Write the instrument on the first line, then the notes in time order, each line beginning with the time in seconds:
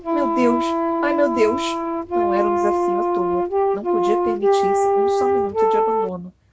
saxophone
0.00 E4
2.05 F4
3.48 G4
3.80 F4
4.38 G4
5.52 A4